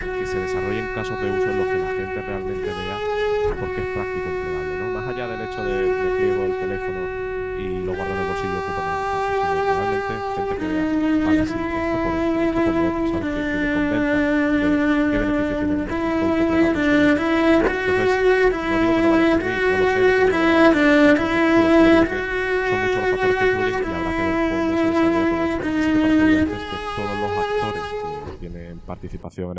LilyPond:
\new Staff \with { instrumentName = "cello" } { \time 4/4 \tempo 4 = 68 fis'2. gis'4 | fis'1~ | fis'4 g'2. | dis'4 e'2 d'4~ |
d'2 e'4 d'8 e'8 | fis'4 e'4 fis'4 e'8 d'8 | e'4 fis'2 e'4~ | e'4 dis'4 gis'2 | }